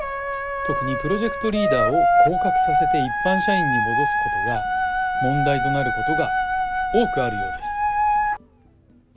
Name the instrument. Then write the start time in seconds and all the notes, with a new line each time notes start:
flute
0.00 C#5
1.52 D#5
1.91 F5
2.30 F#5
3.04 G#5
4.54 F#5
7.60 G#5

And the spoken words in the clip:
特にプロジェクトリーダーを降格させて一般社員に戻すことが問題となることが多くあるようです。